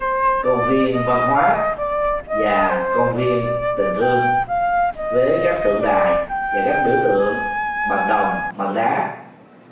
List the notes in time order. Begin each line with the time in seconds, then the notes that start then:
0.00 C5
0.43 D5
0.91 D#5
1.35 F5
1.53 D#5
1.77 D5
2.27 D#5
2.69 C5
3.16 D5
4.00 G5
4.47 F5
4.95 D#5
5.80 D5
6.28 G5
7.18 G#5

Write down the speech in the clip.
công viên văn hóa và công viên tình thương với các tượng đài và các biểu tượng bằng đồng, bằng đá